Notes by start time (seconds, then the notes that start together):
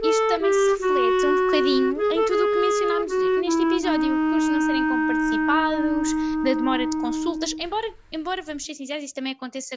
0.00 A4
0.39 G4
0.79 F#4
1.95 G#4
2.14 A4
2.29 G#4
3.07 F#4
3.43 E4
3.80 D#4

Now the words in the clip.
isto também se reflete um bocadinho em tudo o que mencionámos neste episódio cursos não serem comparticipados da demora de consultas embora embora vamos ser sinceros presenciais, isso também aconteça